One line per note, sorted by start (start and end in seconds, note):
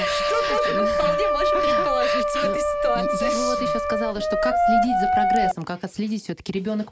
0.00 4.14 D5
4.17 4.50 D#5
4.50 4.85 F5
4.86 5.51 F#5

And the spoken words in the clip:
Что тоже вполне можем предположить в этой ситуации. Я бы вот еще сказала, что как следить за прогрессом, как отследить все таки ребенок